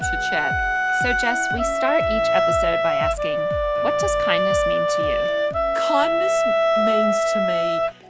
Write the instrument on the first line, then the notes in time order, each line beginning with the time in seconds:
clarinet
0.00 F#5
1.58 E5
3.17 D5
5.53 E5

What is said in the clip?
to chat. So, Jess, we start each episode by asking, what does kindness mean to you? Kindness means to me